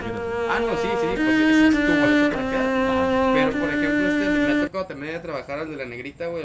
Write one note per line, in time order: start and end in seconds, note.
0.00 1.16 A#3
1.16 1.73 D#4
1.73 2.32 D4
2.34 3.51 C4
3.51 4.67 D4